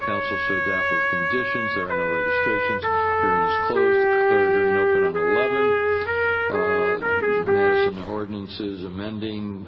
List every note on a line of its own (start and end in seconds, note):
0.00 1.86 C#5
1.89 2.82 B4
2.82 3.74 A4
3.74 5.14 G4
5.14 6.06 G#4
6.06 6.52 A#4
6.53 6.99 G#4
7.01 7.21 A#4
7.21 7.45 G#4
7.47 7.93 G4